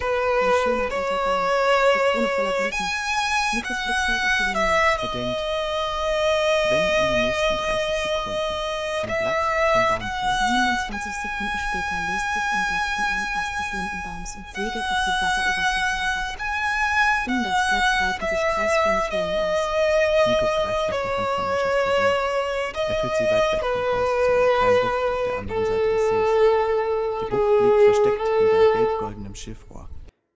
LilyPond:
\new Staff \with { instrumentName = "violin" } { \time 4/4 \tempo 4 = 66 b'4 cis''2 gis''4 | fis''4 e''8 dis''2~ dis''8~ | dis''2 e''4 fis''4 | gis''1 |
fis''2 gis''4 fis''4 | e''4 dis''2 cis''4~ | cis''4 dis''4 b'2 | a'2 gis'4 a'4 | }